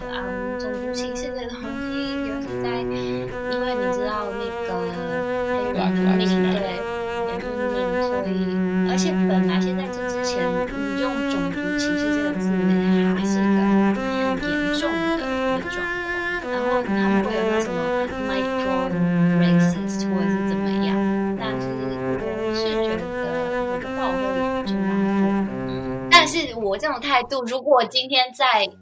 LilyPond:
\new Staff \with { instrumentName = "cello" } { \time 4/4 \tempo 4 = 73 b2 cis'4 b,4 | b4 ais4 b4 fis4 | ais4 b4 fis2 | b4 cis'4 d'4 fis4 |
g4 c'8 d'8 e'8 c'8 f'4 | b8 g8 a8 b8 c'4 f4 | g2 c4 a4 | b4 c'4 g4 c4 | }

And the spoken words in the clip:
嗯，种族歧视这个东西，尤其在，因为你知道那个黑人的命，对，也是命，所以，而且本来现在这之前，你用种族歧视这个字，它是一个。很严重的一个状况，然后他们会有那什么 micro racist 或者是怎么样，但是我是觉得我的话我会就让他过了，嗯。但是我这种态度，如果今天在，